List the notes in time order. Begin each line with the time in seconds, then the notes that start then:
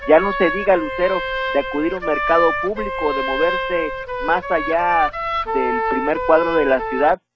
0.00 C#5
0.69 C5
2.00 D5
2.75 C5
4.07 B4
4.41 C#5
4.77 D5
5.12 E5
5.45 A4
6.13 B4
6.77 A4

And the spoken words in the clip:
Ya no se diga, Lucero, de acudir a un mercado público, de moverse más allá del primer cuadro de la ciudad,